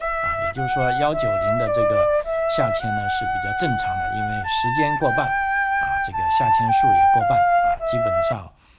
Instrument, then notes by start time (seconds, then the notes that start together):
flute
0.00 E5
0.55 F#5
1.11 E5
1.67 D5
2.24 E5
2.79 F#5
4.43 A5
5.00 G5
6.12 A5
6.67 G5
7.20 F5
7.79 E5